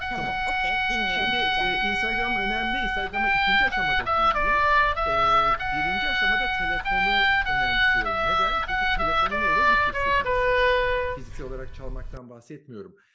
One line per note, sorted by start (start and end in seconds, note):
0.00 3.09 F#5
3.13 3.71 G5
3.71 4.02 F#5
4.05 4.34 E5
4.34 4.95 D5
4.95 5.57 E5
5.59 6.83 F#5
6.84 7.45 G5
7.45 8.04 F#5
8.04 8.66 E5
8.67 8.98 F#5
8.98 9.29 E5
9.31 9.93 D5
9.93 10.23 C#5
10.24 11.17 B4